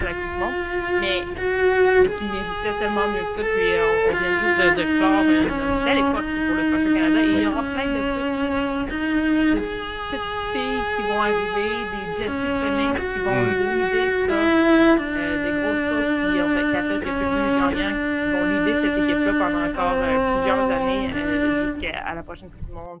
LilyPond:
\new Staff \with { instrumentName = "cello" } { \time 4/4 \tempo 4 = 88 f'2 fis'4 gis'4~ | gis'4 a'4 f'4 dis'4 | cis'4 dis'2 cis'4~ | cis'4 dis'4 gis'2~ |
gis'2 cis'4 fis'4~ | fis'4 e'4 d'2~ | d'4 cis'4 d'2~ | d'4 c'2 d'4 | }